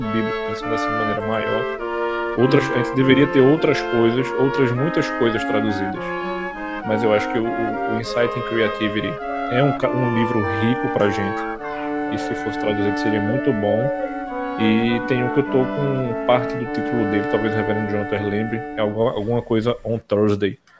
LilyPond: <<
  \new Staff \with { instrumentName = "flute" } { \time 4/4 \tempo 4 = 101 e''4 f''4 e''4 d''4 | c''2 f''4 cis''4 | dis''4 f''8 fis''8 gis''4. fis''8~ | fis''8 f''4 dis''2 f''8~ |
f''8 a''4 g''2 fis''8~ | fis''2~ fis''8 e''8 fis''4~ | fis''2 e''2 | fis''1 | }
  \new Staff \with { instrumentName = "oboe" } { \time 4/4 cis''4 d''4 c''4 ais'4 | g'4 a'4 c''4 ais'4 | gis'2 cis''4 c''8 ais'8~ | ais'8 gis'8 ais'8 c''2 e''8~ |
e''8 d''2 cis''4 a'8~ | a'1 | cis''4 fis'4 b'4 a'4~ | a'1 | }
  \new Staff \with { instrumentName = "clarinet" } { \time 4/4 a'2~ a'8 g'8 f'4 | e'4 f'2. | dis'4 cis'8 dis'8 f'4 dis'8 cis'8 | dis'8 f'8 g'8 gis'2~ gis'8 |
cis'8 f'4 e'8 d'8 e'4 d'8~ | d'1 | cis'4 d'2 cis'4 | d'1 | }
  \new Staff \with { instrumentName = "bassoon" } { \time 4/4 a4 d'4 a4 ais4 | c'8 ais8 f4 a4 ais4 | c'4 cis'4 f8 fis8 gis8 ais8 | c'8 cis'4 gis2 cis'8~ |
cis'8 d'8 b8 ais4 a4 d8~ | d4. d'2 cis'8 | b8 ais8 b8 a8 g4 a4 | d1 | }
>>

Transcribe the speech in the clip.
bíblico, pensando assim de maneira maior. Outras, uhum. A gente deveria ter outras coisas, outras muitas coisas traduzidas. Mas eu acho que o, o Insight in Creativity é um, um livro rico para gente. E se fosse traduzido seria muito bom. E tem um que eu tô com parte do título dele, talvez o Reverendo Jonathan lembre, é alguma, alguma coisa on Thursday.